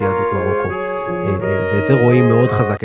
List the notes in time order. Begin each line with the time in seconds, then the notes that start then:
0.00 A#3 F4 A#4 C#5
0.33 G#3 C5
0.68 F#3 G#4 C#5
1.07 F3
1.40 F#3 A#4 D#5
1.75 D#3
2.06 G#3 G#4 C5
2.46 F#4